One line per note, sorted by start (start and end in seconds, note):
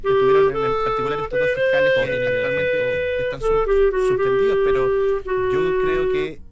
0.03 0.51 G4
0.51 1.30 A4
1.31 1.55 B4
1.55 2.06 C5
2.06 3.36 B4
3.40 3.66 A4
3.66 3.91 G4
3.91 4.17 F#4
4.17 5.21 G4
5.25 6.28 F#4